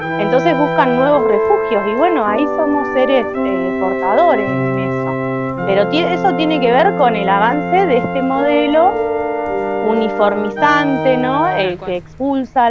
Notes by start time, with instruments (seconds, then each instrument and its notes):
0.00 tuba E3, trombone E4, horn B4, trumpet G5
1.11 tuba A3, horn A4, trumpet C5
2.23 tuba B3, trombone D4, horn G4, trumpet D5
3.32 trombone C4, tuba C4, trumpet E5
4.46 tuba C3
5.56 tuba F3, horn A4, trumpet F5
8.33 tuba A#3, trombone D4, horn A#4
8.91 tuba A3
9.48 tuba G3
10.55 tuba D#3, trombone D#4, trumpet G5